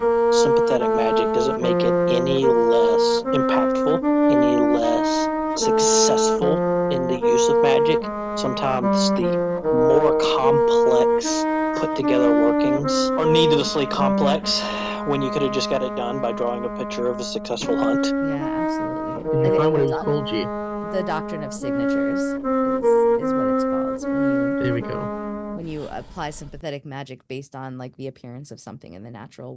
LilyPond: \new Staff \with { instrumentName = "bassoon" } { \time 4/4 \tempo 4 = 75 ais4 a4 f4 ais4 | c'4 d'4 dis'4 a4 | f4 ais4 gis4 g8 f8 | dis4 ais4 dis'4 d'4 |
c'8 ais8 gis8 g8 gis2~ | gis2 cis'4 dis'4 | dis4 gis2 cis'4 | c'8 ais8 c'4 cis'4 gis4 | }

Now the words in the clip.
sympathetic magic doesn't make it any less impactful, any less successful in the use of magic. Sometimes the more complex put together workings are needlessly complex when you could have just got it done by drawing a picture of a successful hunt. Yeah, absolutely. Did you think find what it that's was called, G? the doctrine of signatures is is what it's called when you There we go. When you apply sympathetic magic based on like the appearance of something in the natural